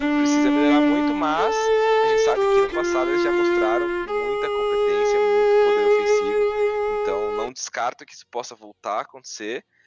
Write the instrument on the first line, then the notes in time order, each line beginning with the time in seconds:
violin
0.00 D4
1.37 A4
2.35 G4
2.72 F4
4.07 G#4